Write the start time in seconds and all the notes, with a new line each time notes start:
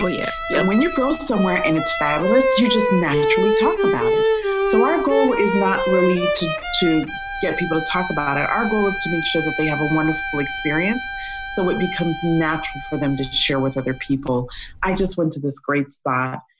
0.00 E5
1.34 D#5
1.77 E5
2.21 C5
2.61 B4
3.10 A4
3.76 G4
3.99 A4
4.42 G4
5.09 A4
5.30 A#4
5.74 C5
6.16 D5
6.39 D#5
6.62 F5
7.06 G5